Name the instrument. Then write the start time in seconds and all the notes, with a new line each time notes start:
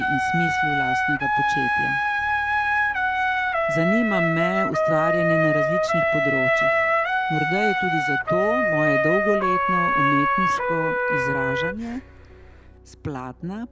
trumpet
0.00 F#5
1.19 G#5
2.95 F#5
3.53 E5
4.73 D#5
5.88 E5
7.05 F#5
8.26 D#5
9.40 C#5
10.58 B4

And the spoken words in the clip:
in smislu lastnega početja. Zanima me ustvarjanje na različnih področjih. Morda je tudi zato moje dolgoletno umetniško izražanje splatna